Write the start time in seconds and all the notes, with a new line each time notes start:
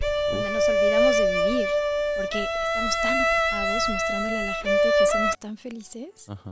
0.01 D5
2.30 E5
4.65 D5
5.11 E5